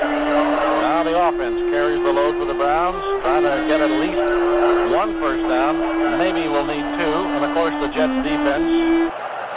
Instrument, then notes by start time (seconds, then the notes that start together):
viola
0.01 D4
0.59 D#4
1.17 F4
2.91 G4
3.24 F4
3.51 D#4
4.12 F4
5.02 E4
6.75 D4
7.94 C4
8.24 D4
8.55 E4